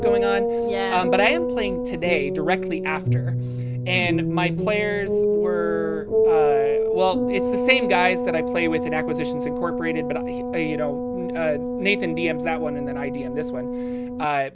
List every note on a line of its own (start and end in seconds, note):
0.00 1.01 A#3
1.01 2.02 B3
2.04 3.05 F#3
3.05 4.05 B2
4.05 4.56 E3
4.56 5.04 F#3
5.04 6.06 G#3
6.10 7.11 A3
7.12 14.24 B3